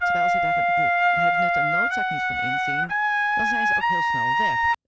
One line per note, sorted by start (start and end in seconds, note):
0.00 1.90 F5
1.90 2.85 F#5
2.89 3.81 G#5
3.81 4.74 A#5